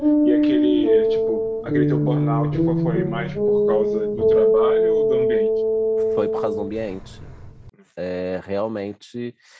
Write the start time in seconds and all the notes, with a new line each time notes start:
0.00 D4
0.83 A3
1.68 D3
2.54 E3
2.93 F#3
3.34 G#3
4.18 A3